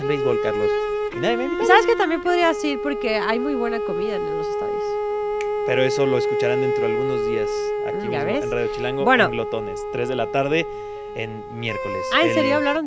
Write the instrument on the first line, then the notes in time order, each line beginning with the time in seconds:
violin
0.00 G#4
1.14 F4
2.27 G#4
11.67 C5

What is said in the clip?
al béisbol, Carlos. Y nadie me ha invitado. sabes que también podrías ir porque hay muy buena comida en los estadios. Pero eso lo escucharán dentro de algunos días aquí Mm, ¿Ya mismo en Radio Chilango Bueno. en Glotones. 3 de la tarde en miércoles. Ah, ¿en El- serio hablaron